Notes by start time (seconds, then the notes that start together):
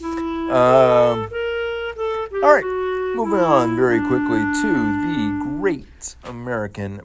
0.00 E4
0.64 A4
1.30 A#4
1.96 A4
2.31 G4
2.59 F#4
3.21 E4
3.86 D4